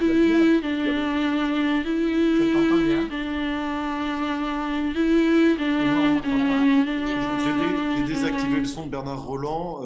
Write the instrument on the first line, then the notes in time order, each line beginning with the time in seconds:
viola
0.00 E4
0.62 D4
1.84 E4
3.10 D4
4.94 E4
5.58 D4
6.23 C#4
6.85 D4
8.10 C#4